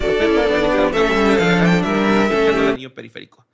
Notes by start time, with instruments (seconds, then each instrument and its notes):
0.00 cello D4, viola F#4, violin A4 D5
0.20 cello C#4, viola E4
0.47 cello B3, viola D4
0.71 violin G4
0.91 cello A3, viola C#4, violin A4 E5
1.14 cello G3
1.37 cello F3, viola D4, violin F5
1.64 violin G5
1.82 cello G3, violin A#4 E5
2.29 cello A3, viola C#4, violin A4
2.52 violin G4